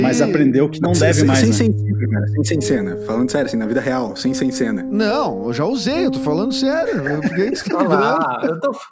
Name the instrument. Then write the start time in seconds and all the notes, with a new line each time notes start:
tuba
0.00 D#3
0.87 G#2
2.56 G#3
3.41 C#4
4.24 C4
5.07 A#3
5.94 C4
6.76 C#4